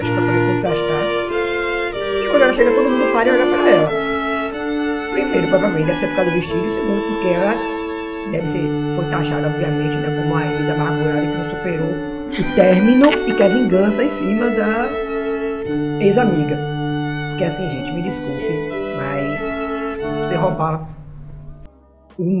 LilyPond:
<<
  \new Staff \with { instrumentName = "violin" } { \time 4/4 \tempo 4 = 93 ais'4 d''4 f''4 d''4 | c''4 d''4 e''4 fis''4~ | fis''4 gis''4 a''2~ | a''4 fis''2.~ |
fis''2.~ fis''16 g''8.~ | g''16 fis''4 e''2~ e''8.~ | e''16 fis''2.~ fis''8.~ | fis''4 e''2 fis''4 | }
  \new Staff \with { instrumentName = "viola" } { \time 4/4 f'4 ais'4 c''4 ais'4 | a'8 g'8 f'4 a'2~ | a'4 b'4 cis''2~ | cis''4 a'2.~ |
a'2.~ a'16 b'8.~ | b'16 fis'4 b'4 a'4.~ a'16~ | a'1 | b'2 a'2 | }
  \new Staff \with { instrumentName = "clarinet" } { \time 4/4 d'4 f'2 g'8 f'8 | e'4 d'4 cis'4 d'4~ | d'2 e'2~ | e'4 d'2.~ |
d'1~ | d'2.~ d'16 cis'8.~ | cis'16 d'2.~ d'8.~ | d'2 cis'4 a4 | }
  \new Staff \with { instrumentName = "tuba" } { \time 4/4 ais,4 ais4 a4 g4 | a4 ais4 a4 d'4 | c'4 b4 a2~ | a4 d2.~ |
d4~ d16 d'4 cis'4 b8.~ | b16 a4 g4 a4.~ a16~ | a16 d2~ d8. d'8 cis'8 | b8 a8 g4 a4 d4 | }
>>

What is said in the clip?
acho que para poder contrastar. E quando ela chega, todo mundo para e olha para ela. Primeiro, provavelmente, deve ser por causa do vestido. E segundo, porque ela deve ser, foi taxada, obviamente, né, como a ex amargurada que não superou o término e quer vingança em cima da ex-amiga. Porque assim, gente, me desculpe, mas você roubar um